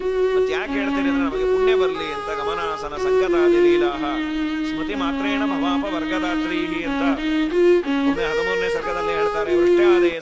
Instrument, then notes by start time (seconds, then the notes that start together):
viola
0.00 F#4
0.66 C#4
1.32 F#4
1.94 G#4
2.96 F#4
3.25 F4
3.92 D#4
4.90 C#4
5.84 D#4
6.83 C#4
7.17 D#4
7.50 F4
7.83 C#4
8.15 A#4
8.81 G#4
9.46 F4